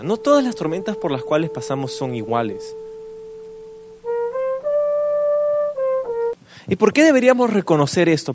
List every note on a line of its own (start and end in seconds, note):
0.00 4.04 A4
4.04 4.31 A#4
4.31 4.60 C5
4.63 5.75 D5
5.75 6.04 C5
6.05 6.33 A#4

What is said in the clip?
No todas las tormentas por las cuales pasamos son iguales. ¿Y por qué deberíamos reconocer esto?